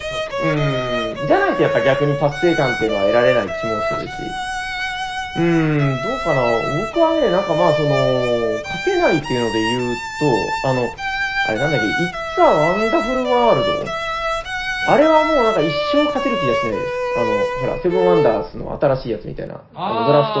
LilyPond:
\new Staff \with { instrumentName = "violin" } { \time 4/4 \tempo 4 = 104 dis''8 cis''8 dis''4 cis''2 | fis''4 d''4 e''4 fis''4~ | fis''2 e''2 | d''2. g''4 |
ais''4 a''2 g''4 | fis''4 e''2 d''4 | e''4 fis''4 e''4 d''4 | cis''4 b'2 a'4 | }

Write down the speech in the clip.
そうですね。うん、じゃないとやっぱ逆に達成感っていうのは得られない気もするし、うん、どうかな、僕はね、なんかまあ、その、勝てないっていうので言うと、あの、あれなんだっけ、It's a Wonderful World? あれはもうなんか一生勝てる気がしないです。あの、ほら、セブンワンダースの新しいやつみたいな、あのドラフト。